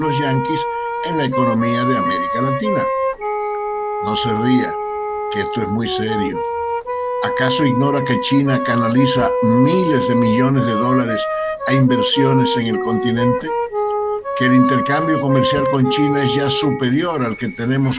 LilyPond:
\new Staff \with { instrumentName = "saxophone" } { \time 4/4 \tempo 4 = 114 ais'2~ ais'8 c''8 cis''4~ | cis''4 c''4 gis'2~ | gis'2. fis'8 gis'8 | ais'4 b'2. |
cis''4 b'2. | cis''4 dis''4 cis''8 b'8 ais'4 | fis'4 b'8 ais'8 gis'4 cis''4~ | cis''4 c''4 gis'2 | }